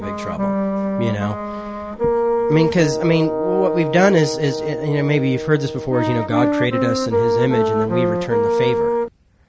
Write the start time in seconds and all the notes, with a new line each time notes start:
0.00 G#3
0.37 G3
1.18 G#3
1.98 A#3
2.74 D#3
5.90 D#4
6.29 D4
6.70 C4
7.10 A#3
7.48 A3
7.88 F3
8.28 A#3